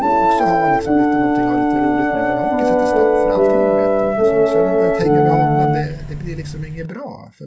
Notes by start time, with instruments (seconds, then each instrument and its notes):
0.00 tuba C#4, horn E4 A4, flute A5
0.39 flute G5
0.84 tuba D4, horn D4, flute F#5
2.10 tuba C#4
2.50 tuba B3, horn B4
2.92 tuba A3
3.35 tuba G3, flute E5
4.17 tuba A3, horn C#4 A4
5.01 tuba D3, horn A3, flute F#5